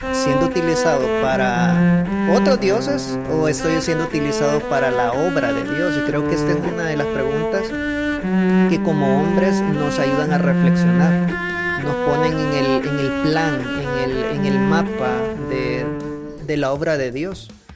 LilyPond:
\new Staff \with { instrumentName = "cello" } { \time 4/4 \tempo 4 = 117 c'4 b4 a8 g8 f4 | g4 c2 c'8 b8 | a4 b4 cis'4 d'4 | d4 a2 d'4 |
fis4 g2 c'4 | f2 f'4 b4 | c'4 cis'4 d'8 cis'8 b8 a8 | g4 a4 d2 | }